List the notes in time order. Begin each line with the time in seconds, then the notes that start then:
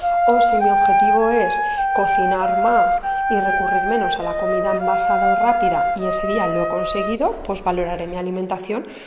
0.00 F5
0.59 G5
1.18 G#5
1.77 G5
2.40 F5
3.02 G5
4.20 D#5
4.78 F5
5.98 D#5